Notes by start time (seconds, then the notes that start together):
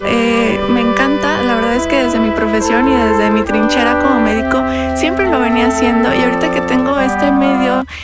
0.00 G3 G4 B4 D5
1.72 G#3 E4 E5
2.58 A3 A4 C5
3.45 B3 D4 G4 D5
4.33 C4 E5
5.21 A3 A4
6.06 F3 D5
6.95 G3 B3 G4
7.41 F4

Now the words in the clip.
Eh, me encanta, la verdad es que desde mi profesión y desde mi trinchera como médico siempre lo venía haciendo y ahorita que tengo este medio,